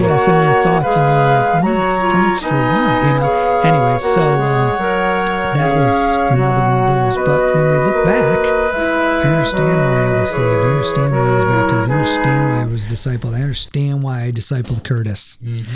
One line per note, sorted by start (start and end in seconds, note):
0.00 0.79 A#3
0.00 0.82 F#4
0.00 0.81 C#5
0.06 0.83 F#5
0.81 1.61 G#3
0.81 1.61 G#4
0.81 1.60 B4
0.81 1.61 F5
1.61 2.40 F#3
1.61 1.99 F#4
1.61 2.41 C#5
1.61 2.40 A#5
1.99 2.38 F4
2.40 4.00 B3
2.40 3.19 D#4
2.40 3.20 D#5
2.40 3.20 G#5
3.20 4.00 G#4
3.20 7.14 C#5
3.20 3.99 F5
4.00 4.37 A#3
4.00 4.38 F#4
4.00 5.57 F#5
4.37 4.76 G#3
4.37 4.77 G#4
4.77 5.56 F#3
4.77 5.57 A#4
5.57 6.37 C#4
5.57 6.31 G#4
5.57 6.36 F5
6.31 7.14 F#3
6.31 8.68 F#4
6.31 7.16 F#5
7.14 7.92 B3
7.14 11.09 B4
7.14 8.72 D#5
7.92 8.71 A#3
8.72 9.51 G#3
8.72 9.51 E4
8.72 9.50 E5
9.51 10.29 F#3
9.51 10.28 F#4
9.51 10.32 D#5
10.28 11.08 E3
10.28 11.07 G#4
10.28 11.87 C#5
11.09 11.89 F#3
11.09 11.49 F#4
11.09 11.88 A#4
11.49 11.87 E4
11.87 12.68 G#3
11.87 12.66 D#4
11.87 12.67 G#4
11.87 12.66 B4